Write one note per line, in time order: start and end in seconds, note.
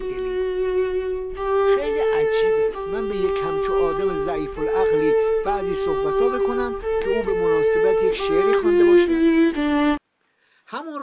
0.00 1.35 F#4
1.36 1.81 G4
1.82 2.73 A4
2.74 4.55 G4
4.55 5.44 A4
5.44 6.81 G4
6.82 7.04 A4
7.04 7.24 A#4
7.24 8.15 A4
8.18 8.62 G4
8.62 9.07 F4
9.07 9.52 E4
9.55 9.98 D4